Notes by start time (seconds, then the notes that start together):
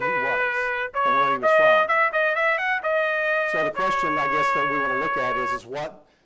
0.00 B4
0.94 C#5
1.42 D#5
1.88 E5
2.12 D#5
2.35 E5
2.58 F#5
2.83 D#5
3.75 C#5